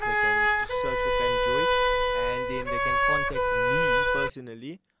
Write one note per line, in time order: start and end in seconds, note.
0.00 0.66 G#4
0.69 2.65 B4
2.65 3.31 C#5
3.34 4.30 B4